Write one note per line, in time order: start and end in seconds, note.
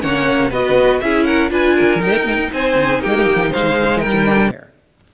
0.00 0.50 A#3
0.00 0.50 C#4
0.00 0.49 C#5
0.00 0.51 F#5
0.49 1.00 B3
0.49 1.02 F#4
0.49 0.99 B4
0.49 1.00 D#5
1.00 1.50 C#4
1.00 1.49 E4
1.00 1.25 G#4
1.00 1.24 E5
1.24 1.50 A#4
1.24 1.49 F#5
1.49 2.00 D4
1.49 1.98 F4
1.49 1.75 B4
1.49 2.01 G#5
1.75 2.50 A#4
1.98 4.23 D#4
1.98 2.51 D#4
1.98 2.51 G5
2.52 3.00 C4
2.52 3.01 C5
2.52 3.02 G#5
3.00 3.50 A#3
3.00 3.50 G4
3.00 3.52 G5
3.50 4.05 G#3
3.50 3.99 C5
3.50 3.99 F5
3.99 4.51 G3
3.99 4.49 A#4
3.99 4.49 G5
4.25 4.50 D4